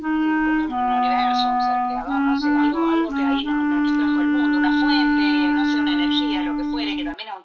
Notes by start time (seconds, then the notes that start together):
0.00 D#4
0.68 B3
2.05 C#4
2.39 D4
2.72 E4
3.07 C#4
3.42 D4